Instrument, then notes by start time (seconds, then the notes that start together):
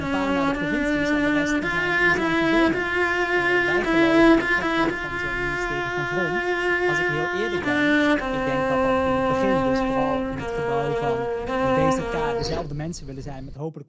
cello
0.00 C#4
0.54 D4
1.62 F4
2.18 E4
2.73 F4
3.84 E4
4.41 F4
4.61 E4
4.89 F4
7.64 D4
8.19 C4
10.39 A#3
11.47 C4
11.98 A#3